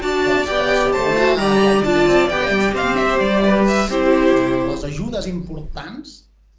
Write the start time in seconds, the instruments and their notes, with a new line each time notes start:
0.00 cello D4, viola F#4, violin D5 A5
0.45 cello B3, viola G4, violin G5
0.92 cello A3, violin C5 A5
1.16 viola F#4
1.36 cello G3, viola G4, violin D5 A#5
1.84 cello D4, viola F4, violin A5
2.06 cello C4
2.28 cello B3, viola G4, violin G5
2.49 cello G3
2.73 cello C4, violin C5 F5
2.96 violin E5
3.19 cello G3, violin D5
3.44 violin B4
3.67 violin E5
3.89 cello C4, viola E4, violin G4 C5
4.32 cello C3